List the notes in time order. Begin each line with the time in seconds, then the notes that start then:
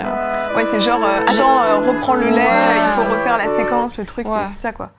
0.00 G#3 B3 B4 E5
0.48 E4 D5
0.90 A3 A4 C#5
1.15 B4
1.60 E3 D4
1.82 G#4
2.05 A2 C#4 E4 A4
2.48 F#3 D4 A4 D5
2.93 E3 E4 G4 C#5
3.40 D3 F#4 A4 D5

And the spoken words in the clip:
euh, Ouais, c'est genre, euh, attends, euh, reprends le lait, Ouais. il faut refaire la séquence, le truc, c'est- Ouais. c'est ça quoi.